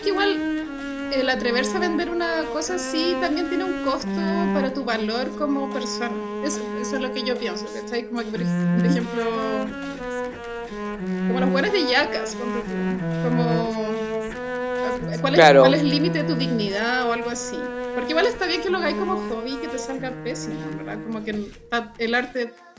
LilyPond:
\new Staff \with { instrumentName = "cello" } { \time 4/4 \tempo 4 = 90 dis'4 cis'4 gis4 ais4 | c'4 cis'4 g4 gis4~ | gis1~ | gis8 f4 ais8 c'8 cis'8 b8 ais8 |
gis8 fis4 b8 a8 gis8 fis8 e8~ | e8 a4 b4 e4.~ | e4 ais4 b4. ais8 | gis4 ais4 dis2 | }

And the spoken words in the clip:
que igual el atreverse a vender una cosa así también tiene un costo para tu valor como persona. Eso, eso es lo que yo pienso, ¿cachai? Como que, por ejemplo, como los buenos de yacas, ponte tú. Como, ¿cuál es, Claro. cuál es el límite de tu dignidad o algo así? Porque igual está bien que lo hagáis como hobby que te salga pésimo, ¿verdad? Como que el arte,